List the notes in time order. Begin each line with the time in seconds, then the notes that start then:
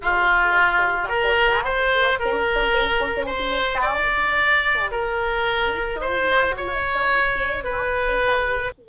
0.02 F4
1.08 A#4
1.65 C5
2.19 A#4
3.26 C5
3.81 D5
4.91 A#4
6.00 C5
6.57 C#5
7.63 B4